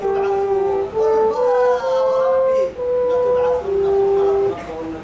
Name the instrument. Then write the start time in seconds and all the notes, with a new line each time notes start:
horn
0.00 G4
0.92 A4
1.34 B4
1.81 C5
2.75 B4
3.62 G4